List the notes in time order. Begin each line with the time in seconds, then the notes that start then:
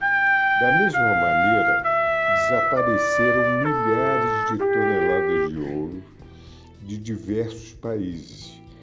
0.00 G5
0.93 F5
1.84 E5
2.76 D5
3.65 A4
4.59 G4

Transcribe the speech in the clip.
Da mesma maneira, desapareceram milhares de toneladas de ouro de diversos países,